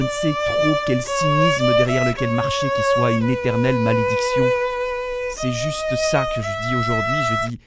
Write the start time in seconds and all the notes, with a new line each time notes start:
0.00 D5
1.06 C#5
1.59 D5
1.87 E5
2.16 C#5
3.20 B4
5.37 D#5
6.41 E5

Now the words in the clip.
ne sais trop quel cynisme derrière lequel marcher qui soit une éternelle malédiction. C'est juste ça que je dis aujourd'hui. Je dis